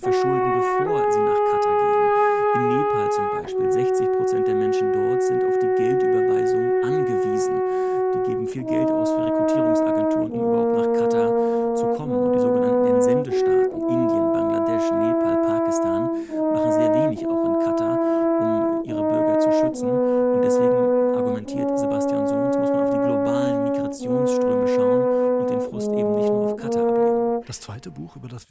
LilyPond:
\new Staff \with { instrumentName = "horn" } { \time 4/4 \tempo 4 = 70 fis'4 gis'2. | fis'1~ | fis'2 dis'2 | ais2 b4. fis'8 |
e'2. dis'4 | e'2 dis'4 b4~ | b4 cis'2. | b2 gis4 ais4 | }